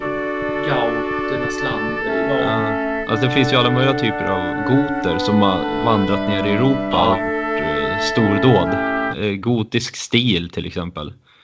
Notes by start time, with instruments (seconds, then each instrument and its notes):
0.00 bassoon D4, clarinet F#4, oboe A4, flute D5
2.04 bassoon A3, clarinet C#4, flute E5
3.04 bassoon D3, clarinet D4, flute F#5
4.06 bassoon D4
4.55 bassoon C#4
5.05 bassoon B3, oboe B4
5.59 bassoon A3
6.07 bassoon G3, flute E5
7.09 bassoon A3, oboe A4
8.14 bassoon A2, clarinet C#4
8.66 oboe G4